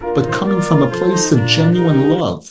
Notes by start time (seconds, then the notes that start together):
0.00 A#3 D4 F4 A#4
0.23 D#4 C5
0.44 F4 A#4 D5
0.89 F3 A4 C5
1.11 D#4
1.30 A#2 D4 F4 A#4
1.73 G3 D#4 G4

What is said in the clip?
but coming from a place of genuine love,